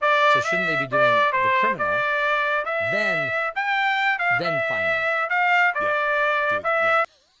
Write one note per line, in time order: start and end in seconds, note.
0.01 0.44 D5
0.44 0.88 E5
0.91 1.32 D5
1.32 1.76 C5
1.78 2.65 D5
2.65 3.53 E5
3.55 4.18 G5
4.18 4.40 F5
4.43 5.29 E5
5.29 5.73 F5
5.74 6.62 D5
6.63 7.05 E5